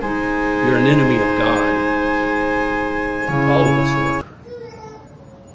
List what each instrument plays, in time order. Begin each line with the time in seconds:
0.00 double bass G#3, clarinet D#4, viola C5, flute G#5
3.28 double bass C#3, clarinet E4, viola C#5